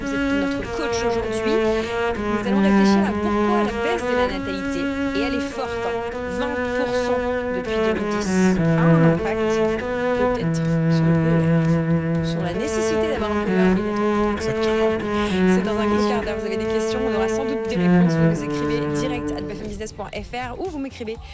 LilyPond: \new Staff \with { instrumentName = "cello" } { \time 4/4 \tempo 4 = 98 cis'4 ais4 a4 ais8 gis8 | g4 gis4 ais8 b8 cis'4~ | cis'4 ais4 b2~ | b8 a8 gis8 fis8 e4 a4 |
b4 e2.~ | e8 a4 gis8 fis8 gis4 a8~ | a8 gis8 fis8 gis4 a4.~ | a4 f8 e8 d2 | }